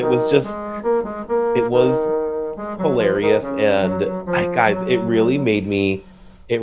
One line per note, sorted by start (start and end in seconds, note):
0.00 0.43 D#3
0.43 0.82 G#3
0.82 1.03 A#3
1.03 1.24 G#3
1.28 1.71 A#3
1.72 2.56 D#3
2.56 2.77 G#3
2.78 2.98 F#3
2.98 3.19 F3
3.21 3.40 D#3
3.40 3.81 C#3
3.81 4.24 F#3
4.26 4.65 F3
4.65 5.50 F#3